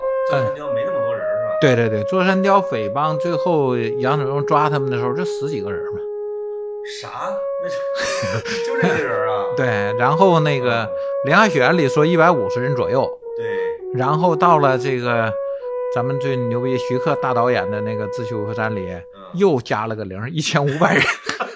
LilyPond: \new Staff \with { instrumentName = "horn" } { \time 4/4 \tempo 4 = 100 c''4 cis''4 dis''4 cis''4~ | cis''4 c''4 gis'2~ | gis'1 | cis''2 ais'4 b'4~ |
b'2 cis''4 b'4~ | b'2 ais'4 fis'4~ | fis'4 cis''4 b'2~ | b'1 | }